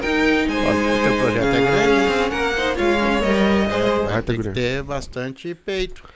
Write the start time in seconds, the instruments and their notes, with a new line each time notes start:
0.00 viola D#4, cello D#4, violin A#4 G5
0.48 cello G#3, violin C5 G#5
1.37 cello C#3, viola C#4, violin G#4 F5
1.83 cello C#4
2.08 cello C4
2.30 cello A#3, violin A#4 F#5
2.56 viola D#4, violin C5
2.75 cello G#3, viola F4, violin C#5 F5
2.99 viola C#4
3.21 cello G3, viola A#4, violin D#5
3.69 cello G#3, viola G#4, violin C5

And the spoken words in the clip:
Tudo que eu puder. Foda. O teu projeto é grande, hein? Tudo que eu puder. É, tu vai Vai ter ter que ter bastante peito.